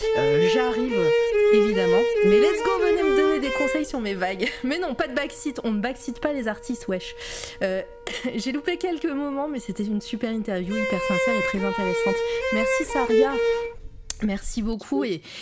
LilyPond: \new Staff \with { instrumentName = "violin" } { \time 4/4 \tempo 4 = 140 a'2 ais'4 gis'4 | ais'4 gis'4 ais'8 gis'8 g'4 | c''4 ais'2.~ | ais'1~ |
ais'1~ | ais'1~ | ais'4 c''2 ais'4~ | ais'4 c''4 ais'8 a'8 ais'4 | }